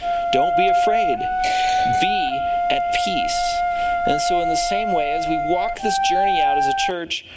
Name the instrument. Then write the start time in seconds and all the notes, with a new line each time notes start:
flute
0.00 F5
1.15 F#5
2.29 F5
5.77 G5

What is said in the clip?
Don't be afraid. Be at peace. And so, in the same way, as we walk this journey out as a church